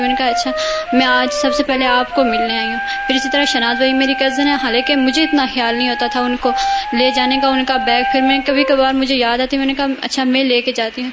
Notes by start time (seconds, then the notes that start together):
0.00 G5
0.25 F5
0.43 D#5
0.85 F5
1.05 D#5
1.25 D5
1.67 C5
1.97 D#5
2.10 F5
2.47 G5
5.55 G#5
6.41 G5
6.81 G#5
7.65 G5
8.44 C5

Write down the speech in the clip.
میں نے کہا اچھا میں آج سب سے پہلے آپ کو ملنے آئی ہوں. پھر اسی طرح شناز بھائی میری کزن ہے حالانکہ مجھے اتنا خیال نہیں ہوتا تھا ان کو لے جانے کا، ان کا بیگ پھر میں کبھی کبھار مجھے یاد آتی میں نے کہا اچھا میں لے کے جاتی ہوں.